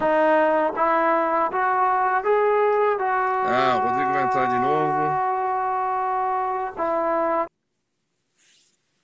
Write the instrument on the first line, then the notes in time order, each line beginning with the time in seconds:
trombone
0.00 D#4
0.76 E4
1.52 F#4
2.23 G#4
2.99 F#4
6.77 E4